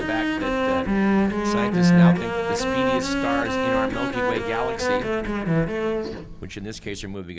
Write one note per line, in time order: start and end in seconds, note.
0.00 0.41 D#4
0.41 0.84 C4
0.86 1.30 G3
1.30 1.72 G#3
1.72 2.16 F3
2.16 2.59 A#3
2.59 3.02 C4
3.02 3.45 C#4
3.45 3.89 C4
3.93 4.13 C#4
4.13 4.35 B3
4.37 4.79 A#3
4.79 5.01 B3
5.02 5.24 A3
5.26 5.46 G#3
5.46 5.67 E3
5.67 6.11 A3